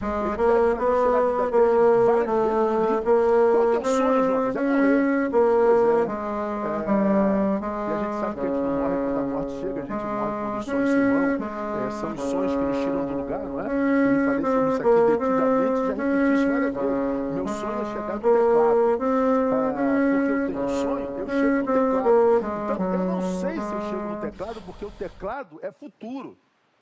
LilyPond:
\new Staff \with { instrumentName = "bassoon" } { \time 4/4 \tempo 4 = 79 gis8 ais8 b4 ais4 a4 | ais4 c'4 cis'4 ais4 | gis4 g4 gis4 cis4~ | cis4 gis4 cis'4 gis4 |
cis2 cis'4 c'8 ais8 | c'4 cis'4 cis4 gis4 | ais4 c'4 cis'4 cis4 | cis'8 c'8 ais8 gis8 fis4 gis4 | }